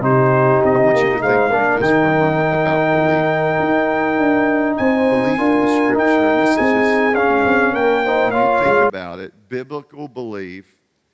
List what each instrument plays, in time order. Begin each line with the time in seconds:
0.00 tuba C3, trombone D#4, horn G4, trumpet C5
0.63 tuba C4, trumpet D#5
0.93 tuba A#3
1.21 tuba G#3, horn C5, trumpet F5
1.50 tuba A#3, trombone D4, horn A#4
1.80 tuba D#3, trombone D#4, trumpet G5
3.59 tuba D#4
4.18 tuba D4
4.77 tuba C4, horn C5, trumpet G#5
5.37 tuba D4, trombone F4, horn A#4
5.93 trombone D#4, tuba D#4, trumpet G5
6.54 tuba C4, horn G#4, trumpet G#5
7.14 tuba C#4, trombone C#4, trumpet F5
7.44 tuba C4
7.72 tuba A#3, horn A#4, trumpet G5
8.04 trombone D#4, horn C5
8.30 trombone F4, horn C#5, trumpet F5
8.64 tuba G#3